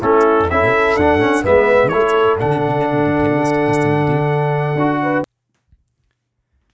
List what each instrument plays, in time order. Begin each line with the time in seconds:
0.00 tuba A3, trombone C#4, horn E4, trumpet A4
0.49 tuba C#4, trombone E4, horn A4, trumpet E5
0.96 tuba D4, trombone D4, trumpet F#5
1.19 trombone C#4
1.43 tuba G#3, trombone B3, horn B4, trumpet E5
1.88 tuba A3, trombone E4, horn A4, trumpet C#5
2.38 tuba D3, trombone D4, trumpet F#5
4.75 tuba D4, trombone F#4
5.02 horn B4